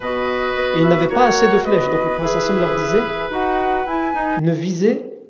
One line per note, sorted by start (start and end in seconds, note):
0.00 0.54 B2
0.00 2.21 F#4
0.00 1.08 B4
0.00 0.81 D#5
0.55 1.10 B3
0.81 1.09 E5
1.09 1.64 A#3
1.09 1.64 C#5
1.09 1.64 F#5
1.64 2.19 B3
1.64 4.39 B4
1.64 2.19 D#5
2.20 3.29 E3
2.20 3.30 G#4
2.20 3.30 E5
3.29 3.84 D#4
3.29 3.85 F#4
3.29 3.86 F#5
3.86 4.13 E4
3.86 4.39 G#5
4.13 4.39 D#4